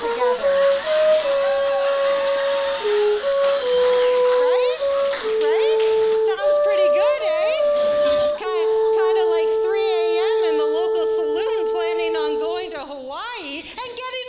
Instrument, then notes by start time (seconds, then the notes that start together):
horn
0.00 A#4
0.17 B4
0.40 C#5
0.83 D#5
1.22 C#5
2.80 G#4
3.20 C#5
3.60 B4
4.77 C#5
5.21 A4
6.38 D5
7.18 D#5
7.57 D5
8.41 A4